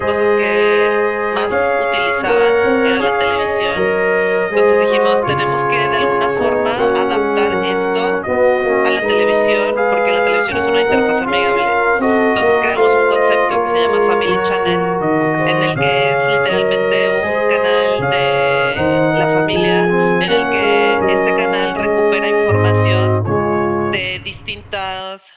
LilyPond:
<<
  \new Staff \with { instrumentName = "trumpet" } { \time 4/4 \tempo 4 = 80 dis''2 f''4 fis''4 | f''8 dis''2~ dis''8 cis''4~ | cis''4 fis''2 dis''4~ | dis''4 f''4 fis''4 f''4 |
dis''4 f''8 dis''8 cis''2 | dis''4 f''4 dis''2 | f''4 fis''4 gis''4 fis''8 f''8 | dis''8 f''16 fis''16 dis''2 cis''4 | }
  \new Staff \with { instrumentName = "horn" } { \time 4/4 c''2 cis''2~ | cis''2 c''4 gis'4~ | gis'4 fis'8 gis'8 ais'4 fis'4 | b'2 ais'4 gis'8 ais'8 |
a'8 ais'8 c''4 ais'2~ | ais'8 c''8 cis''2 c''4 | cis''4 c''8 ais'8 gis'4 ais'4~ | ais'4 gis'4. fis'8 f'4 | }
  \new Staff \with { instrumentName = "trombone" } { \time 4/4 gis'2. ais'4 | gis'4 ais'4 gis'8 fis'8 f'4~ | f'8 dis'8 cis'2 b8 cis'8 | dis'4 gis'4 cis'8 dis'8 f'4 |
fis'4 f'2 fis'4~ | fis'4 gis'4 ais'4 gis'4~ | gis'4 dis'4. c'8 cis'4~ | cis'2 c'4 gis4 | }
  \new Staff \with { instrumentName = "tuba" } { \time 4/4 gis2 cis'4 ais8 c'8 | cis'4 fis4 gis4 cis4 | cis'8 b8 ais8 gis8 fis4 b8 ais8 | gis2 ais8 c'8 cis'4 |
c'8 ais8 a4 ais8 gis8 fis8 f8 | dis4 cis4 fis4 gis4 | cis4 dis4 f4 ais8 gis8 | fis4 gis4 gis,4 cis4 | }
>>